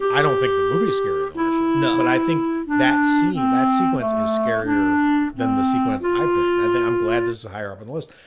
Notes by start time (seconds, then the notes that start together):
0.00 G4
1.34 E4
2.66 D4
3.32 C4
3.98 A3
4.64 D4
5.36 C4
6.00 F4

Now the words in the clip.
I don't think the movie is scarier than last shift. No. but I think that scene, that sequence, is scarier than the sequence I picked. I think I'm glad this is higher up on the list.